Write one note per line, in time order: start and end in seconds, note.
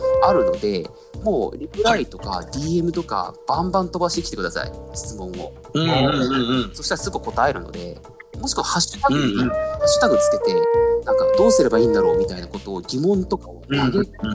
0.00 0.62 C5
0.62 9.46 A#4
9.46 9.77 D#5
9.80 10.41 D5
10.41 11.04 A#4
11.06 11.70 C5
11.70 12.33 A#4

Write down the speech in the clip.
あるので、もうリプライとか DM とかバンバン飛ばしてきてください質問をうんうんうんうん。そしたらすぐ答えるのでもしくはハッシュタグに、うんうん。ハッシュタグつけてなんかどうすればいいんだろうみたいなことを疑問とかをうん投げ、